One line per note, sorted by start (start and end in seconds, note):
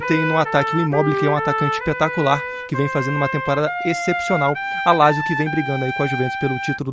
0.00 0.44 B4
0.44 0.90 A4
0.92 1.35 G4
1.35 1.80 A4
1.80 2.70 B4
2.73 3.64 C5
3.65 4.54 F5
4.54 5.00 G5
5.01 5.45 A5
5.45 6.79 G5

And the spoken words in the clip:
tem no ataque o Immobile que é um atacante espetacular que vem fazendo uma temporada excepcional. A Lazio que vem brigando aí com a Juventus pelo título